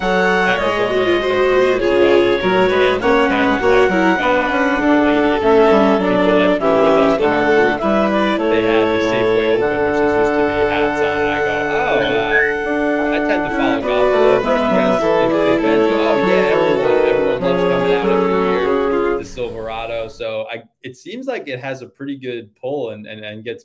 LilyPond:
<<
  \new Staff \with { instrumentName = "clarinet" } { \time 4/4 \tempo 4 = 100 fis''4 dis''2 cis''4~ | cis''4 fis''2.~ | fis''4 e''4 d''4 e''4 | fis''4 e''8 d''8 cis''2 |
fis''1~ | fis''2. d''4 | e''4. d''8 cis''2 | b'4 cis''4 a'4 gis'4 | }
  \new Staff \with { instrumentName = "violin" } { \time 4/4 cis''2 c''4 gis'4 | ais'8 b'8 cis''8 b'8 cis''8 ais'8 b'4 | a'2. g'4 | a'4 b'4 a'2~ |
a'1~ | a'2. b'4~ | b'4 a'8 gis'8 a'2~ | a'4 gis'4. fis'4 f'8 | }
  \new Staff \with { instrumentName = "viola" } { \time 4/4 a'4 gis'8 fis'16 f'16 fis'4 f'4 | fis'4 cis'4 fis'8 e'8 d'4~ | d'4 cis'4 d'4 cis'4 | a4 e'2. |
d'1~ | d'2~ d'8 e'8 fis'4 | b4 e'2 fis'4~ | fis'4 cis'2. | }
  \new Staff \with { instrumentName = "bassoon" } { \time 4/4 fis4 gis2 cis4 | fis8 gis8 ais8 gis8 ais8 fis8 b8 cis'8 | d'4 a8 g8 fis4 e4 | d4 g4 a4 a,4 |
d1~ | d4 d'4. cis'8 b8 a8 | gis8 fis8 e4 a8 gis8 fis8 e8 | dis4 f4 fis4 cis4 | }
>>